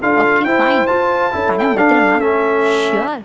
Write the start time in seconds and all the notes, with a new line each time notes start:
0.00 D4 F4 A4 F5
0.44 E4 C5 G5
0.86 F4 A5
1.31 C#4 E4 A4
1.57 G5
1.77 D4 F5
2.19 A3 C#4 E5